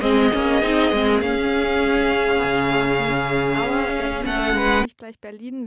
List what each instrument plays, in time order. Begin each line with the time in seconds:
0.00 cello G#3, viola C4, violin G#4 D#5
0.32 cello A#3, viola C#4
0.61 cello C4, viola D#4
0.92 cello G#3, viola C4
1.20 cello C#4, viola C#4, violin F5
2.42 cello C#3
3.63 cello C#4
4.25 cello A3, violin A4 F#5
4.53 cello G#3, violin B4